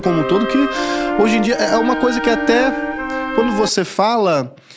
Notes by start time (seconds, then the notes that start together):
0.00 C4 G4 C5 D#5
0.73 D4 F4 F5
1.14 A#4
1.48 D#4 G5
2.21 D4
2.96 C4 C5
3.36 G#5